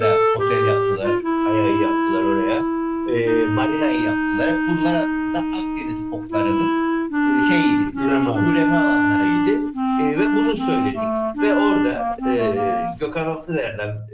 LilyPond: \new Staff \with { instrumentName = "clarinet" } { \time 4/4 \tempo 4 = 148 a'4 g'4. f'8 e'4~ | e'1 | dis'1~ | dis'2.~ dis'8 e'8~ |
e'4. d'2 cis'8~ | cis'8 d'2.~ d'8 | c'4 d'4 c'4 a4 | d'4. ais8 c'8 a8 ais4 | }